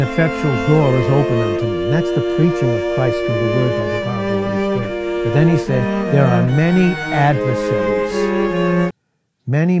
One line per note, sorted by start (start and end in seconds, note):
0.00 1.61 A3
0.00 0.81 C4
0.00 1.62 C5
0.00 0.80 F5
0.80 4.03 F4
0.80 1.60 D#5
1.60 3.23 A#3
1.60 7.30 A#4
1.60 5.65 D5
3.27 4.01 G#3
4.01 4.82 G3
4.01 4.84 G4
4.86 5.66 A#3
4.86 5.68 F4
5.66 6.06 G3
5.66 6.47 A#3
5.66 6.48 D#5
6.06 6.47 F3
6.47 7.29 D#3
6.47 8.09 D#4
6.47 7.29 F#5
7.29 8.10 G#3
7.29 8.91 G#4
7.29 8.10 C5
8.10 8.50 G3
8.10 8.91 F4
8.10 8.91 C#5
8.50 8.90 F3